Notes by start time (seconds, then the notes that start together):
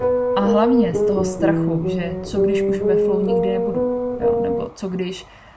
0.00 B3
0.44 A#3
0.93 G#3
1.17 F#3
1.39 E3
1.82 F#3
2.34 G3
2.79 G#3
3.27 A#3
3.73 B3
4.20 A#3